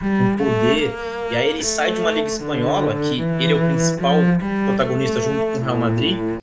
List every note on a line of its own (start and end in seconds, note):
0.01 0.39 G3
0.39 0.79 A3
0.79 1.59 A#3
1.62 2.39 A3
2.39 3.17 D3
3.17 3.97 E3
4.00 4.40 F3
4.41 4.81 G3
4.82 5.61 A3
5.61 6.40 A2